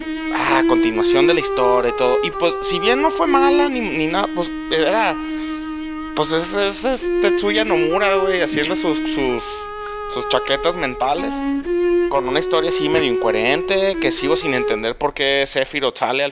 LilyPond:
\new Staff \with { instrumentName = "viola" } { \time 4/4 \tempo 4 = 129 dis'4 e'4 f'4 g'4 | gis'4 g'2 f'4 | dis'1~ | dis'2. f'4 |
dis'8 f'8 g'4 dis'2 | gis'1 | cis'4 f'4 fis'2~ | fis'2 e'8 fis'8 gis'4 | }